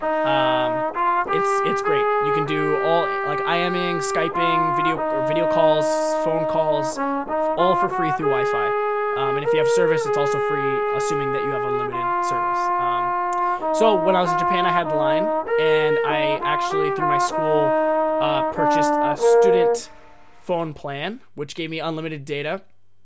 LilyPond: \new Staff \with { instrumentName = "trombone" } { \time 4/4 \tempo 4 = 97 dis'4. f'8 g'4 gis'4 | g'2. f'4 | dis'2.~ dis'16 cis'8 dis'16~ | dis'16 f'8 fis'8 gis'2 ais'8.~ |
ais'16 gis'2. f'8.~ | f'2 dis'4 f'4 | dis'4 ais'4 dis'8 f'8 g'8 f'8 | dis'2 d'4 ais4 | }